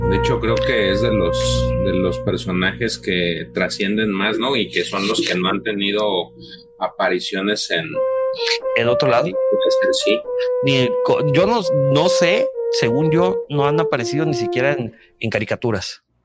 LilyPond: \new Staff \with { instrumentName = "horn" } { \time 4/4 \tempo 4 = 129 ais'4 c''2.~ | c''4 ais'2.~ | ais'1~ | ais'1~ |
ais'4 c''4 ais'8 c''8 d''4 | c''4. d''8 b'2~ | b'4 c''2 ais'4~ | ais'4 a'4 f'2 | }